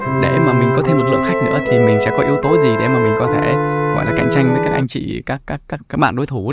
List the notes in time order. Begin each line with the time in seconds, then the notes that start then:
0.00 C3 E4 G4 C5
0.83 C4 E5
1.24 A4
1.62 G#3 B3 B4
2.42 A3 E4 A4 C5
3.21 D3 F4 B4
4.04 E3 E4 G#4
4.45 D4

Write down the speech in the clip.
để mà mình có thêm một lượng khách nữa thì mình sẽ có yếu tố gì để mà mình có thể, gọi là, cạnh tranh với các anh chị, các các các các bạn đối thủ